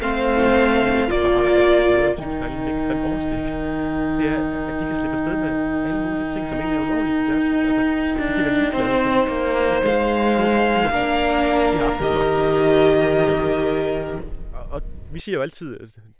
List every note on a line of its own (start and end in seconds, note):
0.00 1.09 A3
0.00 1.08 C4
0.00 1.06 C5
0.00 1.10 F5
1.06 2.17 A#3
1.06 2.17 F4
1.06 8.70 A#4
1.06 2.17 D5
2.17 6.52 D#3
2.17 10.92 D#4
2.17 9.80 G5
6.52 8.15 D#4
8.18 8.72 D4
8.72 9.27 C4
8.72 10.90 C5
9.27 9.82 A#3
9.82 10.89 G#3
9.82 12.00 F5
10.89 11.98 A#3
10.89 12.00 D4
10.89 14.20 A#4
11.99 14.17 D#3
11.99 14.18 G4
11.99 14.19 D#5